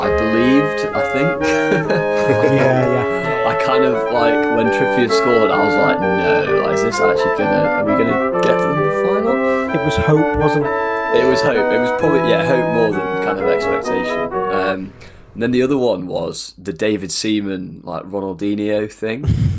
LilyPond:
<<
  \new Staff \with { instrumentName = "trumpet" } { \time 4/4 \tempo 4 = 130 dis''2 f''4 g''4 | gis''2 e''2~ | e''8 fis''16 g''16 fis''4 g''4 e''4 | f''4 g''4 d''8 e''8 f''8 a''8 |
g''8 f''8 e''4 d''2 | e''4 g''4 fis''8 g''8 a''4~ | a''4 fis''4 gis''2 | fis''4 e''4 dis''4 cis''4 | }
  \new Staff \with { instrumentName = "horn" } { \time 4/4 c''2 cis''2 | c''2 gis'4 cis''4~ | cis''4 a'4 b'4 a'4~ | a'4 g'8 a'8 ais'4 c''4 |
d''4. c''4. b'4 | c''4 a'2. | cis''4 b'2. | ais'4 gis'4 fis'8 gis'8 ais'4 | }
  \new Staff \with { instrumentName = "trombone" } { \time 4/4 gis'2. ais'4 | dis'2 cis'4 a'4~ | a'8 e'8 d'2 cis'4 | d'2 g'4 f'8 e'8 |
d'4 e'8 fis'16 g'16 a'4 g'4~ | g'4 e'4 d'4 e'4~ | e'4 dis'4 e'4 dis'4 | cis'4 b8 cis'8 dis'8 e'8 fis'4 | }
  \new Staff \with { instrumentName = "tuba" } { \time 4/4 gis2 cis'4 dis4 | gis2 cis'2 | a4 d'4 g4 a4 | d'8 c'8 ais8 a8 g4 a4 |
b4 c'4 f4 g4 | c'4 cis'4 d'4 cis'4 | a4 b4 e2 | fis4 gis8 ais8 b4 fis4 | }
>>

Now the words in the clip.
I believed. I think. yeah, yeah, yeah. I kind of like when Trippier scored. I was like, no, like, is this actually gonna? Are we gonna get to the final? It was hope, wasn't it? It was hope. It was probably yeah, hope more than kind of expectation. Um, and then the other one was the David Seaman like Ronaldinho thing.